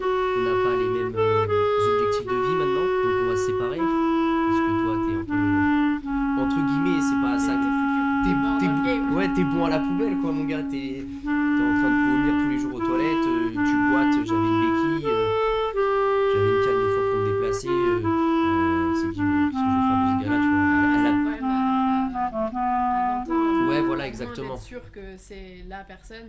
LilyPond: \new Staff \with { instrumentName = "clarinet" } { \time 4/4 \tempo 4 = 80 fis'4. a'8 gis'4 fis'4~ | fis'4 e'2 d'4 | cis'1~ | cis'2. d'4~ |
d'4 e'4 d'4 e'4 | a'4 g'2~ g'8 f'8 | e'4. d'8 c'4 d'4~ | d'8 c'4 b16 a16 b4 e'4 | }